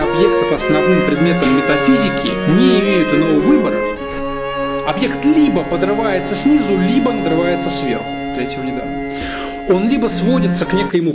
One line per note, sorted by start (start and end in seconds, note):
0.00 0.54 A#3
0.00 0.56 F4
0.00 0.57 A#4
0.00 0.57 C#5
0.57 0.85 G#3
0.57 1.14 F#4
0.57 1.13 C5
0.57 1.13 D#5
0.87 1.14 F#3
1.13 1.42 F3
1.13 2.26 G#4
1.13 2.83 C#5
1.13 2.26 F5
1.43 1.67 D#3
1.67 2.23 C#3
2.26 2.81 F#3
2.26 2.54 A#4
2.26 3.39 D#5
2.54 2.83 F#4
2.81 3.95 G#3
2.81 3.11 D#4
2.81 3.37 C5
3.11 3.25 F4
3.25 3.68 F#4
3.37 10.59 G#4
3.37 3.96 C5
3.69 3.81 F4
3.81 3.96 D#4
3.96 10.08 C#3
3.96 10.90 C#4
3.96 5.08 C#5
5.08 10.88 F5
10.09 10.62 F3
10.62 10.90 C#3
10.62 10.90 A#4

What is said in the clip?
объектов основным предметом метафизики не имеют иного выбора, Объект либо подрывается снизу, либо надрывается сверху. Третьего не дано. Он либо сводится к некоему